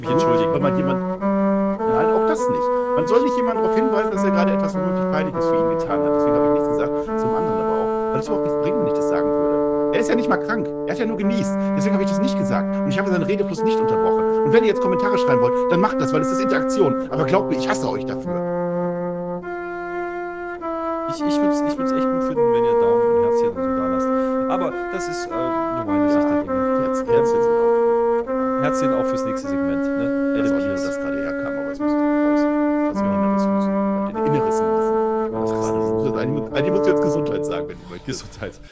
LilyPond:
\new Staff \with { instrumentName = "bassoon" } { \time 4/4 \tempo 4 = 51 e8 fis8 g8 a8 b4 a8 g8 | fis8 e8 d4 a4 d4~ | d4. g2 a8~ | a8 b4 c'4 c4 f8~ |
f8 f'4 e'8 d'8 c'8 ais4 | c'4 f'8 e'8 d'8 c'8 ais4 | c'4 cis'2 d'4 | g4 a4 a,4 d4 | }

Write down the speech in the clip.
mich tun, entschuldigen. weil man jemand ja. Nein, auch das nicht. Man soll nicht jemanden darauf hinweisen, dass er gerade etwas womöglich Peinliches für ihn getan hat. Deswegen habe ich nichts gesagt. Zum anderen aber auch, weil es überhaupt nichts bringt, wenn ich das sagen würde. Er ist ja nicht mal krank. Er hat ja nur genießt. Deswegen habe ich das nicht gesagt. Und ich habe seinen Redefluss nicht unterbrochen. Und wenn ihr jetzt Kommentare schreiben wollt, dann macht das, weil es ist Interaktion. Aber glaubt mir, ich hasse euch dafür. Ich, ich würde es ich echt gut finden, wenn ihr Daumen und Herzchen und so da lasst. Aber das ist äh, nur meine ja, Sicht der Dinge. Herz, Herzchen ähm, sind auch gut. Ja. Herzchen auch fürs nächste Segment. Ne? Ich weiß auch nicht, wo das gerade herkam, aber es musste noch raus. Das war so ein ja. inneres Husten, ein inneres Niesen. War das gerade? Eigentlich, eigentlich musst du jetzt Gesundheit sagen, wenn du möchtest. Gesundheit.